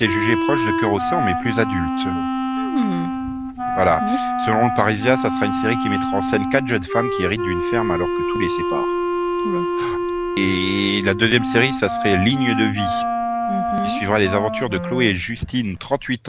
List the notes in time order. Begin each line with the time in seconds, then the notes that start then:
0.03 E4
0.95 B3
1.42 C4
3.56 B3
4.97 C4
6.86 G4
7.34 F4
11.33 C4
11.82 A#3
12.27 C4
12.73 A#3
14.20 A3
14.64 F3